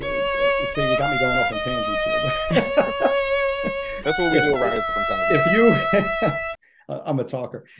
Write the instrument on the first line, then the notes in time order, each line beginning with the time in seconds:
violin
0.01 C#5
0.74 D#5
1.01 F5
1.51 D#5
2.51 C#5
4.04 F#5
4.54 E5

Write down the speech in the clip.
Uh, uh see, you got me going off in tangents here, but that's what we if, do around here sometimes. If you I'm a talker.